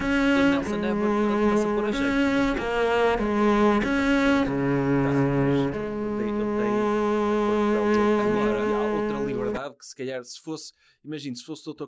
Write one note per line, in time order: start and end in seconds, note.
0.00 0.61 C#4
0.66 1.92 G#3
1.92 2.56 C#4
2.57 3.18 A#3
3.18 3.82 G#3
3.83 4.46 C#4
4.46 5.72 C#3
5.72 9.55 G#3